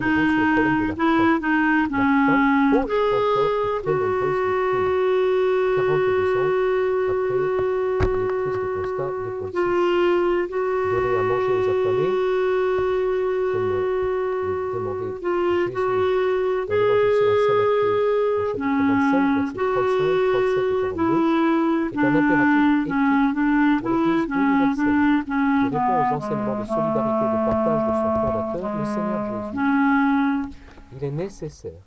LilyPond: \new Staff \with { instrumentName = "clarinet" } { \time 4/4 \tempo 4 = 63 dis'4 e'8 dis'8 cis'4 gis'4 | fis'1~ | fis'2 f'4 fis'4~ | fis'1 |
f'8 fis'4 gis'2 cis'8~ | cis'8 fis'4. e'4 d'4 | cis'8 d'8 e'8 cis'8 d'8 cis'8 b8 gis8 | a2 gis4 cis'4 | }